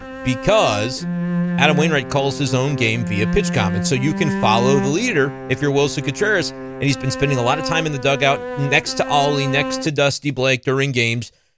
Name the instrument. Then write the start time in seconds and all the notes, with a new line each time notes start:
cello
0.00 C4
1.00 F3
1.95 C3
2.92 F3
3.94 G3
4.91 C3
6.89 C4
7.86 B3
8.86 C4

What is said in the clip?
because Adam Wainwright calls his own game via PitchCom, and so you can follow the leader if you're Willson Contreras and he's been spending a lot of time in the dugout next to Ollie, next to Dusty Blake during games,